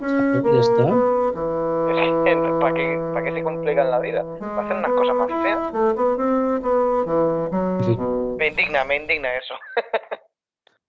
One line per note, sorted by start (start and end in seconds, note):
0.00 0.42 C#4
0.42 0.86 A#3
0.87 1.32 B3
1.34 4.39 E3
4.39 4.83 G#3
4.83 5.27 B3
5.28 5.72 E4
5.72 5.94 A3
5.95 6.16 B3
6.16 6.60 C4
6.62 7.05 B3
7.05 7.49 E3
7.51 7.95 F#3
7.95 8.39 B2